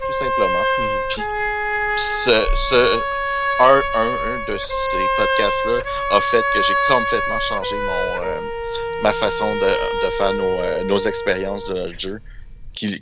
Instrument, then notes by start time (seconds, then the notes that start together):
oboe
0.00 C5
1.17 G#4
2.31 C#5
4.68 C5
5.84 C#5
7.60 B4
8.21 A#4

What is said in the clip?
tout simplement. Mm-hmm. Puis ce, ce un, un, de ces podcasts-là a fait que j'ai complètement changé mon, euh, ma façon de, de faire nos, euh, nos, expériences de jeu, qui,